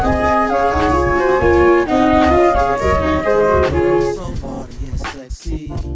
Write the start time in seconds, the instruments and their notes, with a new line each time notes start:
0.00 tuba C4, viola G#4, flute D#5 G#5
0.48 tuba C#4, flute C#5 F5
0.71 tuba D#4, flute F#5
0.91 tuba F4, flute G#5
1.16 viola F#4, flute C5
1.39 tuba A#3, viola F4, flute C#5
1.86 tuba C4, viola D#4, flute D#5 F#5
2.29 tuba C#4, viola F4, flute F5
2.54 viola G#4, flute C#5
2.79 tuba F#3, viola A#4, flute D#5
2.99 viola D#4
3.23 tuba G#3, viola G#4, flute C5
3.48 viola F#4
3.67 tuba C#3, viola F4, flute G#4 C#5